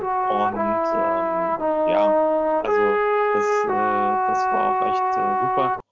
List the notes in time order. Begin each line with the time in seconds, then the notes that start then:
0.00 F#4
0.55 E4
1.59 D#4
2.66 G#4
3.68 F#4